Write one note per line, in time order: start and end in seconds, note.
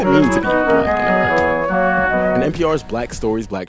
0.00 0.42 F#3
0.00 0.22 F#4
0.00 0.20 A#4
0.00 0.41 C#5
0.20 0.45 E4
0.20 0.41 G#4
0.41 0.64 B3
0.41 0.64 D#4
0.41 0.83 F#4
0.41 1.26 D#5
0.64 0.85 A#3
0.64 0.81 C#4
0.81 1.06 G#3
0.81 1.64 B3
0.81 1.67 G#4
1.06 1.27 F#3
1.26 1.68 E3
1.26 2.08 C#5
1.68 2.08 F#3
1.68 2.09 A#3
1.68 2.51 F#4
2.08 2.50 B2
2.08 2.51 F#3
2.08 2.50 D#5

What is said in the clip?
it mean to be black in America? In NPR's Black Stories, Black